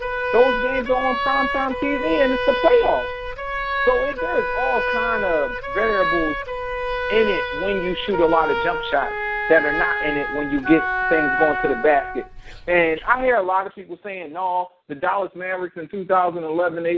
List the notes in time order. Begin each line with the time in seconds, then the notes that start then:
0.00 B4
0.84 C#5
1.69 B4
3.36 C#5
4.16 B4
5.62 C#5
6.46 B4
8.11 A#4
8.97 G#4
10.62 F#4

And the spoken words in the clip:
those games are on primetime TV and it's the playoffs. So it, there's all kind of variables in it when you shoot a lot of jump shots that are not in it when you get things going to the basket. And I hear a lot of people saying, no, the Dallas Mavericks in 2011 they